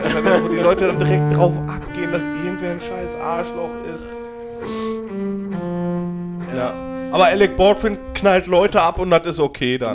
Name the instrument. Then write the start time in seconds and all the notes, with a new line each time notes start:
double bass
0.00 A3
0.92 D3
1.88 D4
2.78 A#3
4.65 A3
5.07 G3
5.53 F3
6.46 C4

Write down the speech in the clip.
Alter, Wo die Leute dann direkt drauf abgehen, dass irgendwer ein scheiß Arschloch ist. Ja. Aber Alec Baldwin knallt Leute ab und das ist okay Du dann.